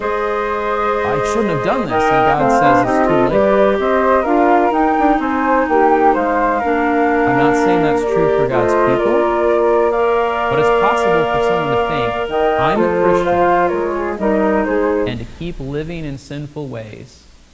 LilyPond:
<<
  \new Staff \with { instrumentName = "flute" } { \time 4/4 \tempo 4 = 127 dis''1 | g''4 f''4 dis''4 d''4 | dis''4 f''4 g''4 gis''4 | g''4 f''2.~ |
f''4 d''4 dis''4 d''4~ | d''4 f''2.~ | f''2 g''4 c''4 | f''4 cis''4 dis''4 c''4 | }
  \new Staff \with { instrumentName = "flute" } { \time 4/4 c''1 | dis''4 c''4 g'8 a'8 b'4 | c''4 ais'2 c''4 | g'4 c''4 ais'2~ |
ais'2 c''4 ais'4~ | ais'4 d''2.~ | d''2 dis''4 a'4 | c''4 ais'8 gis'8 ais'4 gis'4 | }
  \new Staff \with { instrumentName = "clarinet" } { \time 4/4 gis'1 | ais'4 c'8 d'8 dis'8 f'8 g'4~ | g'4 f'4 dis'2~ | dis'2 d'2~ |
d'4 g'4 f'2~ | f'4 ais'2.~ | ais'2. f'4~ | f'2 dis'2 | }
  \new Staff \with { instrumentName = "bassoon" } { \time 4/4 gis1 | dis'4 a8 b8 c'4 g4 | c'4 d'4 dis'8 d'8 c'4 | ais4 gis4 ais2~ |
ais2 a4 ais4~ | ais1~ | ais2 dis4 f4~ | f4 gis4 g4 gis4 | }
>>